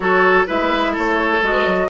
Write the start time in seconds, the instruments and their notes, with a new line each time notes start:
0.00 bassoon F#3, clarinet F#4, oboe A4, flute C#5
0.46 bassoon G#3, clarinet E4, oboe B4, flute E5
0.92 bassoon A3, oboe A4, flute C#5
1.41 bassoon G#3, clarinet F#4, flute D#5
1.66 bassoon F#3